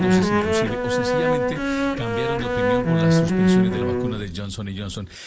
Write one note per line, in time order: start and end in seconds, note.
0.00 0.22 F#3
0.22 0.43 G#3
0.43 0.65 A3
0.68 1.55 B3
1.56 1.97 C#4
1.97 2.41 A#3
2.41 2.84 B3
2.84 3.28 E3
3.28 3.70 F#3
3.70 4.13 B2